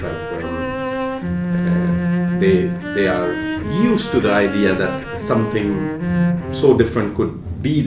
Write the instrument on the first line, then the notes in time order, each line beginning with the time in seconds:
cello
0.00 A#3
0.41 C4
1.21 F3
2.81 D4
3.21 D#4
3.61 G#3
4.01 A#3
4.22 C4
4.42 C#4
4.81 C4
5.02 A#3
5.19 G#3
5.62 D#3
5.99 F3
6.40 C3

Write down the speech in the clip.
have um, uh, they they are used to the idea that something so different could be